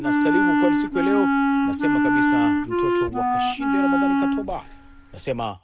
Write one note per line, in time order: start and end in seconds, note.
0.00 0.88 D4
0.90 1.77 C#4
1.77 2.65 D4
2.67 3.10 F4
3.10 3.54 B3
3.57 4.45 C#4